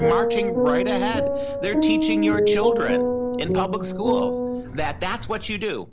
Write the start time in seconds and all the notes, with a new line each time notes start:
0.00 A#3
0.54 B3
1.13 C#4
1.73 D#4
2.32 G#3
2.61 A#3
2.86 B3
3.47 F#3
4.04 B3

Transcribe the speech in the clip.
marching right ahead. They're teaching your children in public schools that that's what you do.